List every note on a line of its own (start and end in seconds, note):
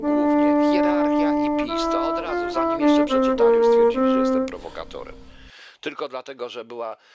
0.00 1.67 D4
1.67 2.23 E4
2.27 2.53 F4
2.53 2.79 E4
2.79 3.07 D4
3.08 3.36 C4
3.37 3.93 A#3
3.93 4.49 C4